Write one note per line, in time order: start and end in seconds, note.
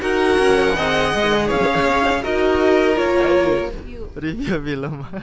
0.00 0.38 D#4
0.00 0.74 F#4
0.00 0.75 A#4
0.00 1.49 F#5
0.39 0.76 C#4
0.75 1.14 C4
0.75 2.22 G#4
0.75 1.47 D#5
1.14 1.50 G#3
1.47 2.24 C#4
1.47 2.21 C#5
1.47 2.23 F5
2.22 2.98 D#4
2.22 2.95 F#4
2.22 3.70 A#4
2.22 2.97 D#5
2.95 3.72 A#3
2.95 3.69 F4
2.95 3.71 C#5